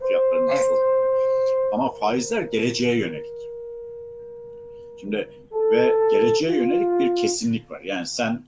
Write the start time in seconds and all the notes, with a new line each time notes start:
0.00 C5
1.83 A#4
5.51 A4
6.47 F4